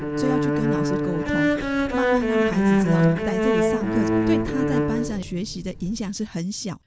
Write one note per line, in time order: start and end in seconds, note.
0.00 1.26 D3
1.26 1.58 D4
1.60 1.90 C#4
1.90 2.21 B3
2.21 2.53 A3
2.53 2.84 G3
2.84 3.16 E3
3.18 3.81 A3
3.81 4.45 A2
4.46 5.10 D3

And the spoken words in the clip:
所以要去跟老师沟通，慢慢让孩子知道在这里上课对他在班上学习的影响是很小。